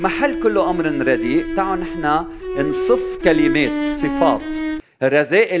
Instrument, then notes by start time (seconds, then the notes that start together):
viola
0.00 E4
2.40 F#4
3.21 E4
3.60 D4
3.98 C#4
4.40 D#4